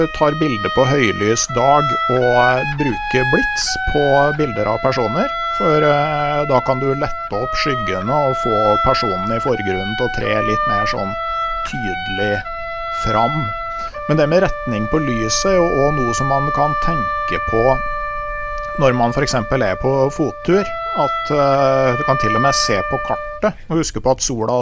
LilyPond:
\new Staff \with { instrumentName = "oboe" } { \time 4/4 \tempo 4 = 82 dis''2 e''4 fis''8 gis''16 a''16 | gis''4 fis''4 e''2~ | e''2 dis''4 e''4~ | e''4 fis''4 d''4 e''4 |
fis''4 e''2 d''4~ | d''1~ | d''1 | e''4. d''2~ d''8 | }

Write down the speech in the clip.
tar bilde på høylys dag og eh, bruker blits på bilder av personer. For eh, da kan du lette opp skyggene og få personen i forgrunnen til å tre litt mer sånn tydelig fram. Men det med retning på lyset er jo òg noe som man kan tenke på når man f.eks. er på fottur. At uh, du kan til og med se på kartet og huske på at sola